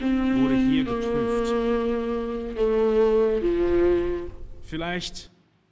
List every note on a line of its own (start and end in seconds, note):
0.00 0.85 C4
0.85 2.56 A#3
2.56 3.41 A3
3.41 4.27 F3